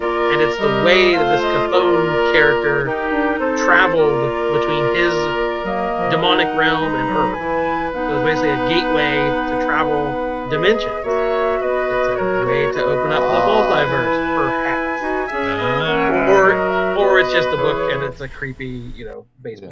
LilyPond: <<
  \new Staff \with { instrumentName = "flute" } { \time 4/4 \tempo 4 = 106 d''4 dis''4 f''8 dis''8 d''4~ | d''4 ais'4 c''4 d''4~ | d''2 dis''4 fis''4 | ais''4 gis''4 fis''2~ |
fis''2~ fis''8 dis''4 e''8~ | e''8 dis''4 cis''4 dis''4.~ | dis''8 gis''2.~ gis''8 | fis''8 e''8 dis''8 e''8 dis''4 cis''4 | }
  \new Staff \with { instrumentName = "oboe" } { \time 4/4 ais'2 c''4 ais'4~ | ais'4 g'4 a'4 ais'4~ | ais'1 | b'1~ |
b'2.~ b'8 cis''8~ | cis''8 b'4 ais'8 cis''8 b'4.~ | b'2. e''8 dis''8 | cis''8 b'8 ais'4 b'2 | }
  \new Staff \with { instrumentName = "clarinet" } { \time 4/4 f'4 g'4 f'2~ | f'4 dis'2 f'4~ | f'2 ais4 dis'4~ | dis'4 e'4 dis'2~ |
dis'2~ dis'8 gis'4 fis'8~ | fis'1~ | fis'8 e'2 fis'8 gis'4 | cis'4 fis'2 gis'4 | }
  \new Staff \with { instrumentName = "bassoon" } { \time 4/4 ais4 g4 a4 ais4~ | ais4 dis'8 d'8 c'4 ais4~ | ais2 fis8 f8 dis4 | gis8 fis8 e4 b2~ |
b2.~ b8 ais8~ | ais8 b4 fis8 ais8 b4 b,8~ | b,8 e4 e'4 dis'8 cis'8 b8 | ais8 gis8 fis4 b4 e4 | }
>>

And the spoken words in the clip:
and it's the way that this Chthon character traveled between his demonic realm and Earth. So it's basically a gateway to travel dimensions. It's a way to open up Ah, the multiverse, perhaps. Ah. Or- or it's just a book and it's a creepy, you know, baseball.